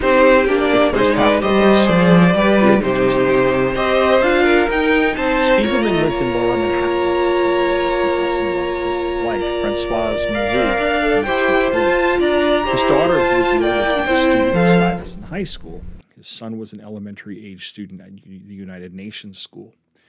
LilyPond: <<
  \new Staff \with { instrumentName = "violin" } { \time 4/4 \tempo 4 = 128 c''4 g'16 d''8. c''8 d''8 dis''4 | d''2 c''2 | dis''4 f''4 g''4 a''4 | ais''1~ |
ais''1~ | ais''2 f''2 | g''4 a''4 ais''2 | a''4 g''2 f''4 | }
  \new Staff \with { instrumentName = "violin" } { \time 4/4 g'2 gis'8 b'8 c''4~ | c''4 b'4 g'2 | c''4. ais'4. c''4 | cis''8 dis''8 cis''2.~ |
cis''1 | d''1 | c''2 d''4 c''4~ | c''4 d''4 c''2 | }
  \new Staff \with { instrumentName = "viola" } { \time 4/4 dis'4 d'4 dis'4 g'4 | gis'4 g'8 f'8 dis'2 | g'4 f'4 dis'2 | f'1~ |
f'1~ | f'2 ais'4. a'8 | g'4 f'2 g'4 | f'4. e'16 d'16 e'4 a'4 | }
  \new Staff \with { instrumentName = "cello" } { \time 4/4 c'4 ais4 gis4 g4 | f4 g4 c2 | c'4 d'4 dis'4 c'4 | ais8 a8 ais2.~ |
ais1~ | ais2~ ais8 c'8 d'4 | e'4 f'4 d'4 e'4 | f'4 ais4 c'4 f4 | }
>>